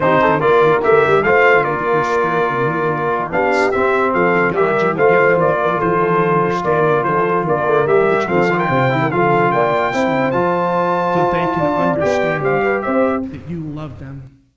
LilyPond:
<<
  \new Staff \with { instrumentName = "trumpet" } { \time 4/4 \tempo 4 = 145 c''4 d''4 e''4 f''4 | d''1 | f''4 e''4 f''4 e''4 | f''4 d''4 c''2 |
d''4 c''4 d''4 e''4 | f''8. g''4~ g''16 f''4 g''4~ | g''4 a''2.~ | a''4 g''4 f''4 e''4 | }
  \new Staff \with { instrumentName = "horn" } { \time 4/4 g'8 a'8 ais'2 c''4 | ais'1 | g'2 a'4 ais'4 | c''4. ais'8 a'2 |
ais'4 a'4 ais'2 | a'8. ais'16 c''8. ais'16 a'4 d''4 | c''1 | d''2 c''8 b'8 c''4 | }
  \new Staff \with { instrumentName = "trombone" } { \time 4/4 dis'4 f'4 g'4 f'4~ | f'1 | d'4 c'2 g'4 | f'1~ |
f'2. g'4 | c'8 f'4 e'8 f'2 | e'4 f'2.~ | f'4 g'2. | }
  \new Staff \with { instrumentName = "tuba" } { \time 4/4 c'4 ais4 a8 g8 a4 | ais1 | b4 c'4 f4 g4 | a4 ais4 f2 |
ais4 f4 ais8 a8 g4 | f4 c4 f4 ais4 | c'4 f2 f'8 e'8 | d'8 c'8 b4 g4 c'4 | }
>>